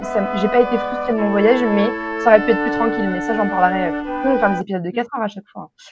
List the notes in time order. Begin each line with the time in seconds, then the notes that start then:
0.00 G#3 B3 B4 E5
0.60 D5
1.14 A3 E4 A4 C#5
2.28 D3 D4 F#5
3.46 D4
4.04 B3 B4 G5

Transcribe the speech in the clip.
j'ai pas été frustrée de mon voyage, mais ça aurait pu être plus tranquille. Mais ça, j'en parlerai. Non, je vais faire des épisodes de 4 heures à chaque fois.